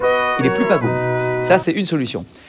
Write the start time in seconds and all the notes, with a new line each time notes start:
0.00 B3 F#4 B4 D#5
0.39 F#3 A#4 C#5
0.62 E4
0.81 B2 D#4 F#4 B4